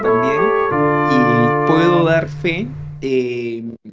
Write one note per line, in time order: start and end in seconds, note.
0.00 0.68 A3
0.00 0.36 E4
0.00 2.05 A4
0.00 0.71 C#5
0.36 0.70 G4
0.70 2.07 D3
0.70 2.06 F4
0.70 2.07 D5